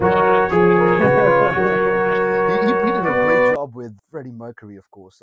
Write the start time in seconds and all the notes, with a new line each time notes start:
0.00 F#3 F#4 A#4 C#5
0.50 F3 G#4
0.78 A#4
0.98 C#3 F#4 B4
1.26 F4
1.52 F#3 F#4 A#4
3.04 B3 B4 D5